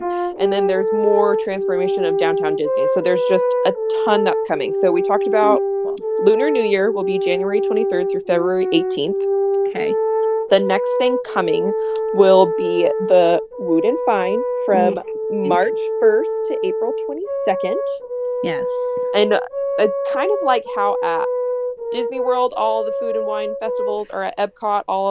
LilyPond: \new Staff \with { instrumentName = "horn" } { \time 4/4 \tempo 4 = 80 f'8 g'8 a'4 g'4. c''8 | b'4 a'4 g'2 | a'4 g'2 fis'4 | g'4 a'4 b'4 a'4~ |
a'2 b'2 | a'2. cis''4 | b'2 cis''4. b'8~ | b'4 ais'8 b'8 cis''4. b'8 | }